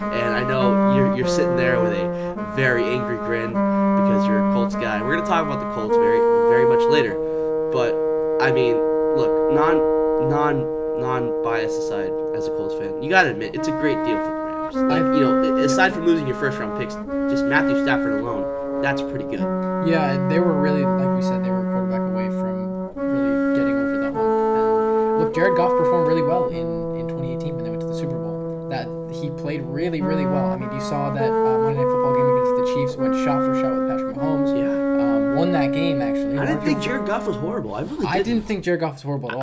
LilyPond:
\new Staff \with { instrumentName = "bassoon" } { \time 4/4 \tempo 4 = 51 gis8 g8 f4 gis4 g4 | gis4 ais4 dis2~ | dis2.~ dis8 dis'8~ | dis'8 c'4 gis4 cis'4 cis8~ |
cis8 fis2. cis'8~ | cis'8 a4 b4 e4.~ | e4. fis8 gis8 a8 b4 | c'4 cis'2 gis4 | }